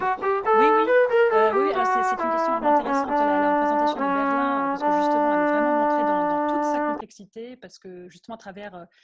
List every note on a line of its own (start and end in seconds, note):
0.00 0.18 F#4
0.21 0.43 G4
0.45 0.87 A4
0.87 1.08 B4
1.09 1.30 A#4
1.30 1.52 A4
1.52 1.74 G4
1.74 2.18 F#4
2.18 2.62 E4
2.62 2.83 D4
2.85 3.07 C#4
3.08 3.96 D4
3.97 4.80 C#4
4.80 6.99 D4